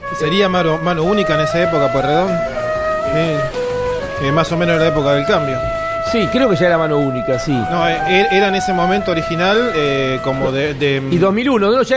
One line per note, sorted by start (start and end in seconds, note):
0.01 1.01 C#5
1.02 1.50 D#5
1.50 1.99 E5
1.99 2.24 F#5
2.25 2.50 E5
2.52 3.00 D#5
3.00 3.25 E5
3.25 3.50 D#5
3.52 3.99 B4
3.99 4.49 C#5
4.51 4.99 D#5
4.99 7.48 E5
7.48 7.98 F#5
7.98 8.48 G5
8.48 8.98 F#5
8.98 10.48 E5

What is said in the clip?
Sería mano, mano única en esa época, Puerredón. Sí. Eh, más o menos en la época del cambio. Sí, creo que ya era mano única, sí. No, eh, era en ese momento original eh, como de, de- Y 2001, no, ya